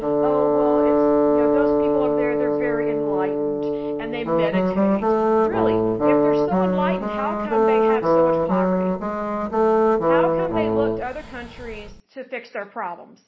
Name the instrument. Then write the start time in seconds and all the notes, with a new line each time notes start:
bassoon
0.00 D3
4.24 E3
4.51 F#3
4.74 G3
5.00 A3
5.50 A2
5.98 D3
6.50 F#3
6.99 G#3
7.49 A3
8.01 E3
8.48 F#3
8.99 G#3
9.51 A3
9.99 E3
10.49 A2